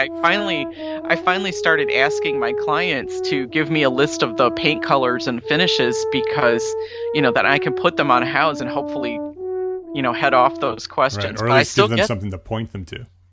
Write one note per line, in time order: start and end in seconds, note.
0.00 0.74 E4
0.76 1.00 D#4
1.00 1.21 E4
1.21 1.46 F#4
1.48 2.95 G#4
2.98 3.47 F#4
3.49 5.42 E4
5.42 6.89 A4
6.91 7.38 A#4
7.38 7.87 F#4
7.88 8.37 E4
8.39 9.35 D4
9.35 9.82 F#4
9.82 10.80 E4